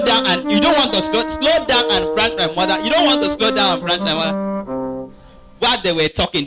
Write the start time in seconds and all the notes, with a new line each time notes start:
0.00 C4
0.42 D4
0.86 D#4
1.70 D#3
2.55 D#4
2.95 D4
3.38 C4
3.80 F3
3.98 G3
4.13 G#3
4.21 G3
4.64 C3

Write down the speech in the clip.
down and you don't want to slow slow down and branch my mother. You don't want to slow down and branch my mother. While they were talking,